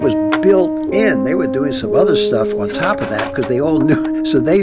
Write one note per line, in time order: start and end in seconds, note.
0.00 0.90 D#4
0.90 1.81 C4
1.84 2.71 G#3
2.71 3.62 C#4
3.63 4.54 D#4